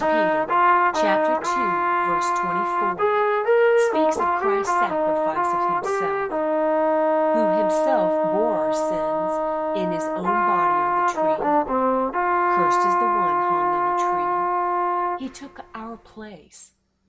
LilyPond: \new Staff \with { instrumentName = "trombone" } { \time 4/4 \tempo 4 = 126 dis'4 f'4 dis'4 f'4~ | f'2~ f'16 gis'4 ais'8.~ | ais'16 dis'8 f'8 g'8 f'8 dis'4 f'8.~ | f'16 g'4 dis'2~ dis'8.~ |
dis'1~ | dis'4. f'2 dis'8 | d'8 c'4 f'2~ f'8~ | f'1 | }